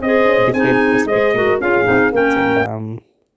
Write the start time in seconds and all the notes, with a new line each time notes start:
0.00 C4 G#4 C5 D#5
0.25 C#4
0.52 C4 D#4 G#4 G#5
1.04 G#3 G#4 C5 D#5
1.35 F#4 A#4
1.60 C#4 F4 G#4 F5
1.84 C4 D#4
2.11 A#3 C#4 A#4 G5